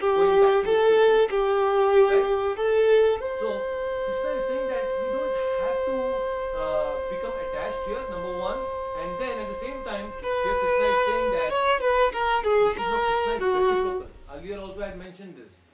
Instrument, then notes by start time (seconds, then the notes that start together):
violin
0.00 G4
0.65 A4
1.30 G4
2.56 A4
3.20 C5
10.22 B4
11.49 C#5
11.80 B4
12.12 A#4
12.44 G#4
12.77 A#4
13.39 F#4